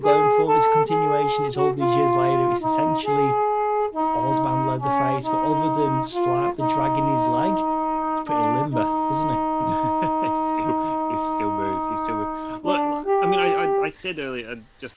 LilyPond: \new Staff \with { instrumentName = "saxophone" } { \time 4/4 \tempo 4 = 138 gis'4 a'4 gis'4. fis'8 | f'2 dis'4 gis'4~ | gis'4 dis'2 cis'4 | dis'2 f'4 dis'4~ |
dis'2. d'4 | dis'1~ | dis'1~ | dis'4 d'4 g'2 | }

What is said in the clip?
going for. It's a continuation. It's all these years later. It's essentially old man Leatherface, but other than slightly dragging his leg, it's pretty limber, isn't he? he still, he still moves. He still moves. Look, look I mean, I, I, I said earlier, just